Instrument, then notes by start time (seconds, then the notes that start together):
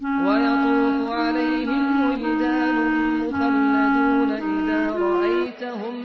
clarinet
0.00 C#4
1.12 D#4
1.62 C#4
2.20 D#4
3.28 C#4
4.37 D#4
4.92 F4